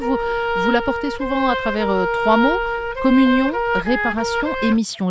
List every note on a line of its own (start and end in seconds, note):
0.00 1.19 A#4
1.19 1.78 C5
1.78 2.95 A#4
2.95 3.52 C5
3.52 3.82 A#4
3.85 4.14 G#4
4.17 4.44 A#4
4.44 4.74 C5